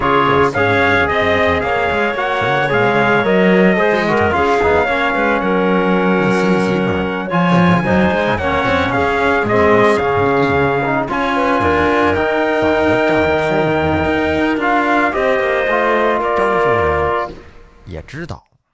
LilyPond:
<<
  \new Staff \with { instrumentName = "trumpet" } { \time 4/4 \tempo 4 = 111 cis''4 f''4 dis''4 f''4 | fis''4 f''4 dis''2 | f''2 fis''2~ | fis''4. gis''2 fis''8~ |
fis''8 f''4 dis''4 f''4.~ | f''8 gis''2 g''4.~ | g''2. f''4 | dis''2 d''2 | }
  \new Staff \with { instrumentName = "clarinet" } { \time 4/4 gis'4 cis''4 dis''4 cis''4~ | cis''2. c''8 ais'8 | gis'4 cis''8 b'8 ais'2~ | ais'4. cis''4 c''4 cis''8~ |
cis''8 gis'2.~ gis'8~ | gis'8 cis''8 b'8 ais'2~ ais'8~ | ais'1 | c''2 ais'2 | }
  \new Staff \with { instrumentName = "trombone" } { \time 4/4 f'4 gis'2. | fis'4 gis'4 ais'4 gis'8 fis'8 | f'8 dis'8 cis'2.~ | cis'4. f'4 dis'4 cis'8~ |
cis'4. c'4 cis'4. | dis'8 f'2 dis'4.~ | dis'2. f'4 | g'4 f'2. | }
  \new Staff \with { instrumentName = "cello" } { \time 4/4 cis4 cis'4 c'4 ais8 gis8 | ais4 gis4 fis4 gis4 | cis'8 b8 ais8 gis8 fis2~ | fis4. f4 fis8 gis8 ais8 |
c'8 cis'4 gis4 cis4.~ | cis8 cis'4 d'4 dis'4.~ | dis'8 dis4. dis'4 d'4 | c'8 ais8 a4 ais2 | }
>>